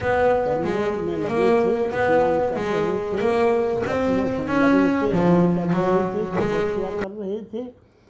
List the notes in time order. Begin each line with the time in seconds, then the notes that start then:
0.00 B3
0.64 G#3
1.28 A#3
1.91 B3
2.55 G#3
3.19 A#3
3.86 C4
4.47 C#4
5.12 F3
5.73 F#3
6.39 G#3